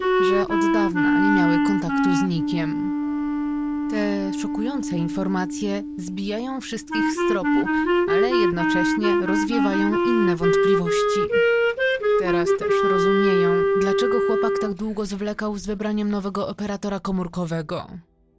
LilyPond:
\new Staff \with { instrumentName = "clarinet" } { \time 4/4 \tempo 4 = 130 fis'4 e'4 d'2 | cis'4 d'2.~ | d'1~ | d'2. dis'8 f'8 |
d'8 dis'8 f'8 g'8 f'8 dis'4 f'8 | dis'8 cis'8 dis'8 f'4 g'4 gis'8~ | gis'8 ais'4 c''8 gis'8 f'8 g'16 gis'16 g'8~ | g'1 | }